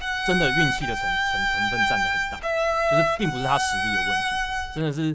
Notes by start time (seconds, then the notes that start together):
0.00 F#5
0.80 G5
2.42 E5
3.19 F#5